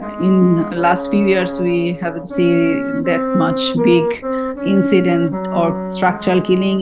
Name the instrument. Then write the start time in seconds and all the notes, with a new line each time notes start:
bassoon
0.00 G#3
0.73 C#3
2.29 C#4
3.03 C4
3.76 A#3
4.21 C4
4.54 C#4
5.30 F#3
6.07 G#3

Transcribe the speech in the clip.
In last few years, we haven't seen that much big incident or structural killing